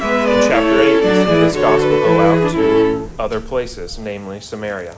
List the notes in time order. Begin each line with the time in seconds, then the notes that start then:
0.00 G#3 B3 B4 E5
0.25 D5
0.51 A3 E4 A4 C#5
0.79 C#4
1.01 F#3 D4 D5
1.26 E3 E4 G#4
1.53 D3 F#4 A4 C#5
1.80 B4
2.06 E3 E4
2.31 G#4
2.41 D4
2.52 A2 C#4 E4 A4